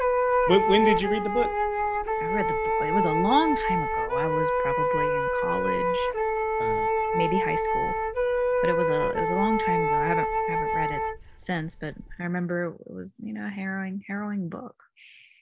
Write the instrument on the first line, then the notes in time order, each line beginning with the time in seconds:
flute
0.00 B4
0.49 A4
1.02 G#4
2.06 A4
4.09 B4
6.13 A4
8.14 B4
9.14 A4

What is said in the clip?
When when did you read the book? I read the book. It was a long time ago. I was probably in college, Uh, maybe high school, but it was a it was a long time ago. I haven't haven't read it since, but I remember it was you know a harrowing harrowing book.